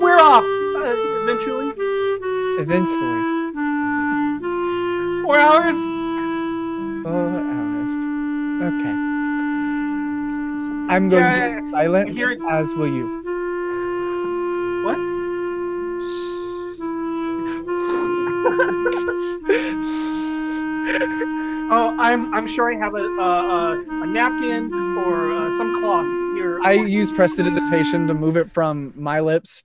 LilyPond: \new Staff \with { instrumentName = "clarinet" } { \time 4/4 \tempo 4 = 68 g'4 a'4 g'8 fis'8 e'4 | d'4 f'4 e'2 | d'1~ | d'2 e'4 f'4~ |
f'2. e'4 | f'2 dis'2~ | dis'2 f'4 dis'4 | f'2~ f'8 dis'8 d'4 | }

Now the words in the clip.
wear off uh, eventually. Eventually. Four hours. Four hours. Okay. I'm going Yeah, to be silent, Here as will you. What? Oh, I'm I'm sure I have a a, a, napkin or uh, some cloth here. I use prestidigitation to move it from my lips